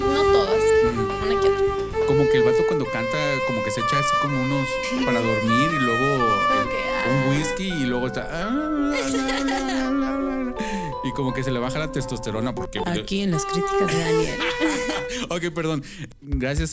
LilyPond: \new Staff \with { instrumentName = "viola" } { \time 4/4 \tempo 4 = 126 g'4 a'4 g'2 | a'2 c''2 | d''4 c''4. b'8 c''8 d''8 | dis''4 d''4 c''4. b'8 |
c''1~ | c''1~ | c''1 | g'4. a'8 b'2 | }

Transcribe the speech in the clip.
no todas. Mm. Una que otra. Como que el vato cuando canta, como que se echa así como unos para dormir y luego ah. un whisky y luego está. ah. Y como que se le baja la testosterona porque. Aquí en las críticas de Daniel. ok, perdón. Gracias